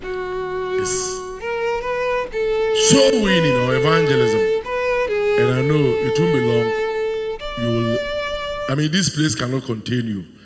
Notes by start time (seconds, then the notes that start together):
0.02 F#4
1.40 A#4
1.81 B4
2.32 A4
3.24 B4
3.69 A4
4.64 B4
5.07 G#4
5.54 A4
7.39 D5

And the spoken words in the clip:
is so winning our evangelism. And I know it won't be long. You will, I mean, this place cannot contain you